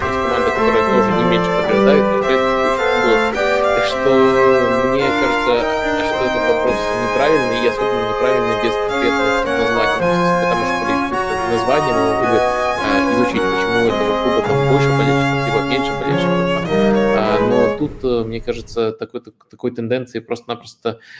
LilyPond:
<<
  \new Staff \with { instrumentName = "violin" } { \time 4/4 \tempo 4 = 108 e''2 d''2 | e''4 f''4 g''8 f''8 e''4~ | e''4 f''4 g''2 | gis''2 dis''2 |
f''4 fis''4 gis''2 | ais''2 gis''2 | fis''4 dis''4 f''2~ | f''4 cis''4 dis''8 cis''8 b'8 cis''8 | }
  \new Staff \with { instrumentName = "flute" } { \time 4/4 c''2. b'4 | c''2 d''4 c''4~ | c''4 ais'2 c''4~ | c''1 |
cis''8 c''8 cis''4 c''4 cis''4~ | cis''4 dis''2 cis''8 b'8 | ais'4 gis'2.~ | gis'2 dis'2 | }
  \new Staff \with { instrumentName = "trombone" } { \time 4/4 g'4 a'2 g'4~ | g'4 a'4 g'2~ | g'4 f'4 dis'2~ | dis'2 gis'2~ |
gis'4 cis'8 dis'8 f'2 | fis'2. f'4 | cis'4 c'4 cis'2~ | cis'2 ais4 gis4 | }
  \new Staff \with { instrumentName = "double bass" } { \time 4/4 c'8 b8 a8 g8 f4 g4 | c'4 b8 a8 b4 c'4~ | c'4 d'4 dis'8 d'8 c'8 ais8 | gis1 |
cis'4 ais4 f4 c'8 cis'8 | fis'8 f'8 dis'8 cis'8 b4 cis'4 | fis4 gis4 cis2~ | cis4 f4 g4 gis4 | }
>>